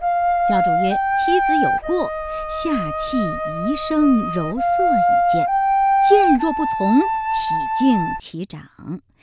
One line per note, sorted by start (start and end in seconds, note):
0.00 0.89 F5
0.89 1.80 G5
1.81 4.54 D#5
4.55 5.46 F5
5.46 6.37 G5
6.38 8.19 A5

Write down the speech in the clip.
教主曰：“妻子有过，下气宜声柔色以见。”见若不从，岂敬其长？